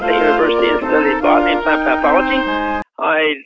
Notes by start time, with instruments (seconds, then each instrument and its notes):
0.00 bassoon A3, clarinet F4, oboe C5, flute F5
0.40 bassoon A#3, oboe A#4, flute D5
0.79 bassoon C4, clarinet D#4, oboe A4, flute C5
1.02 flute A#4
1.20 bassoon D4, clarinet F4, oboe A#4, flute F5
1.64 bassoon D#4, clarinet D#4, flute G5
2.02 bassoon C4, oboe C5
2.45 bassoon G#3, flute G#5